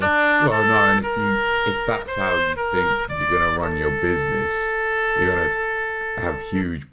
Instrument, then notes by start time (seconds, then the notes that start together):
oboe
0.00 D4
0.50 A4
1.02 A#4
2.07 C5
2.56 A#4
3.08 D5
3.61 A4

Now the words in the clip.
you? Well, no, and if you if that's how you think you're going to run your business, you're going to have huge